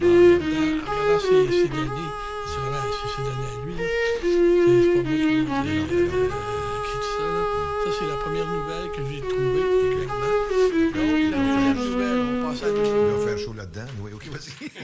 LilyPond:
\new Staff \with { instrumentName = "viola" } { \time 4/4 \tempo 4 = 143 f'4 dis'4 gis'4 fis'8 f'8 | dis'8 gis'2.~ gis'8~ | gis'4 ais'4 f'2 | dis'4 cis'8 dis'8 f'8 fis'8 gis'4~ |
gis'1~ | gis'2 fis'2 | gis'4 fis'8 e'8 dis'4 cis'4 | b2 gis2 | }